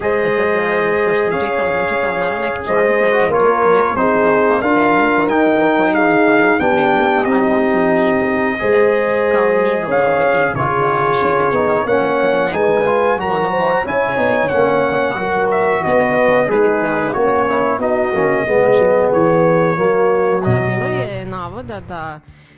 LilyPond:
<<
  \new Staff \with { instrumentName = "trumpet" } { \time 4/4 \tempo 4 = 91 dis''2 f''2 | dis''4 cis''4 c''4 f''4 | g''4 f''4 g''4 dis''4~ | dis''2. f''4 |
cis''2 fis''4 gis''4 | ais''4 gis''4 fis''4. e''8 | dis''4 b'4 cis''4 dis''4~ | dis''4 cis''2 dis''4 | }
  \new Staff \with { instrumentName = "horn" } { \time 4/4 c''2 cis''2 | c''4 ais'4 gis'4 ais'4~ | ais'4 gis'4 g'2~ | g'4 c''2 cis''4 |
gis'2 cis''4 b'4 | ais'8 c''8 cis''2 ais'4 | b'4 dis'4 cis'4 fis'4 | gis'2 fis'2 | }
  \new Staff \with { instrumentName = "trombone" } { \time 4/4 gis'1~ | gis'8. fis'16 f'4 dis'4 f'4 | dis'2 d'4 dis'4~ | dis'4 gis'2. |
f'4. dis'8 cis'4 dis'8 f'8 | fis'4 e'8 dis'8 cis'4 fis'4~ | fis'4 gis'4 fis'8 e'8 dis'8 cis'8 | b2 ais4 fis4 | }
  \new Staff \with { instrumentName = "tuba" } { \time 4/4 gis2 cis'2 | gis4 ais4 c'4 d'4 | dis'2 b4 c'4~ | c'4 gis2 cis'4 |
cis4 cis'8 b8 ais4 gis4 | fis4 cis'8 b8 ais4 fis4 | b4 gis4 ais4 b8 ais8 | gis8 fis8 e4 fis4 b,4 | }
>>